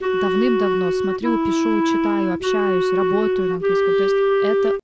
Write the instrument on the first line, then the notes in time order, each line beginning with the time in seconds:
clarinet
0.00 F#4
1.21 E4
2.39 F#4
3.60 G4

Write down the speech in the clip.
давным-давно смотрю, пишу, читаю, общаюсь, работаю на английском. То есть это